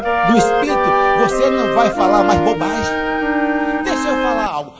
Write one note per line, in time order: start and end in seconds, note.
0.00 0.66 A#3
0.00 0.33 A#4
0.00 0.36 D5
0.00 0.64 F5
0.35 0.65 G#4
0.35 0.66 C5
0.65 1.30 B3
0.65 1.92 G4
0.65 1.30 D5
0.65 1.30 G5
1.30 1.93 C4
1.30 1.94 C5
1.30 1.91 D#5
1.91 2.57 D4
1.91 2.56 F4
1.91 3.84 A#4
1.91 2.55 F5
2.56 4.47 D#4
2.56 3.19 D#4
2.56 3.84 G5
3.19 3.83 D4
3.84 4.47 C4
3.84 4.47 C5
3.84 4.47 G#5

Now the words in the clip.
do Espírito, você não vai falar mais bobagem. Deixa eu falar algo.